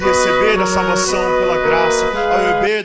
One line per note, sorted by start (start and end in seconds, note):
0.00 0.53 B3
0.00 2.13 F#4
0.00 0.50 B4
0.00 0.53 D#5
0.53 1.06 F#3
0.53 1.06 A#4
0.53 1.07 C#5
1.06 1.60 B3
1.06 2.67 B4
1.06 2.14 D#5
1.62 2.11 A#3
2.11 2.65 G#3
2.11 2.67 G#4
2.11 2.67 F5